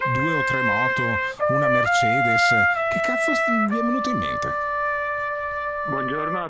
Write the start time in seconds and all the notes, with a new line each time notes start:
0.00 C5
1.39 D5
1.85 F5
2.75 E5
3.70 D5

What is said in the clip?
due o tre moto, una Mercedes? Che cazzo vi è venuto in mente? Buongiorno a